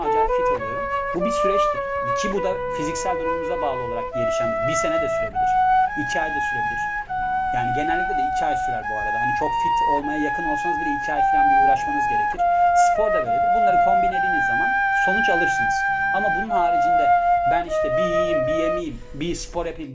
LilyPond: \new Staff \with { instrumentName = "flute" } { \time 4/4 \tempo 4 = 102 a'8 b'8 cis''4 d''4 cis''4 | b'2. e''4~ | e''4 fis''4 gis''2 | fis''2. gis''4 |
ais''4 gis''2 g''4 | gis''4 f''4 dis''8 f''4. | g''1 | f''2 dis''2 | }